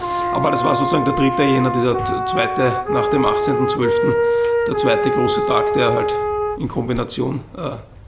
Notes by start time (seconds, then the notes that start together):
0.00 F4
1.93 F#4
2.86 G#4
3.80 A#4
4.72 G#4